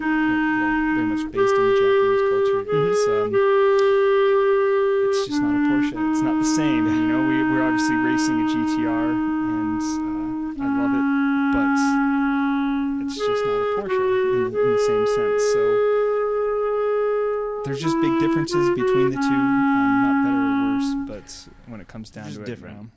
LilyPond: \new Staff \with { instrumentName = "clarinet" } { \time 4/4 \tempo 4 = 91 dis'2 g'2 | gis'4 g'2. | d'4 dis'2.~ | dis'1 |
cis'1 | gis'4 fis'4 gis'2~ | gis'2. e'4 | f'8 fis'8 cis'2. | }